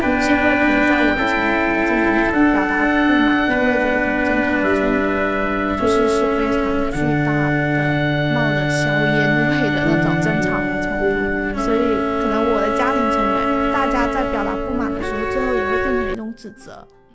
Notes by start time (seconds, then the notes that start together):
0.00 B3 D4 B4 G5
1.16 C#4 E4 A4
2.31 D4 F#5
3.47 B3 B4
4.62 G3 E5
5.77 A3 C#4 A4
6.91 D3 D4 F#5
9.82 E3
10.37 F#3
10.99 G3
11.53 A3 C#4 E5
15.00 F#4 C#5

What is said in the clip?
是因为可能在我的成长环境里面，表达不满意味着一种争吵和冲突，就是是非常巨大的冒着硝烟味的那种争吵和冲突，所以可能我的家庭成员大家在表达不满的时候，最后也会变成一种指责，